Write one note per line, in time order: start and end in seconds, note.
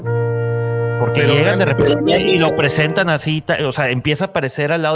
0.00 2.05 A#2
0.00 3.05 A#3
0.00 2.06 D4
0.00 2.05 A#4
2.05 3.07 D#3
2.05 3.07 D#4
2.05 3.07 G4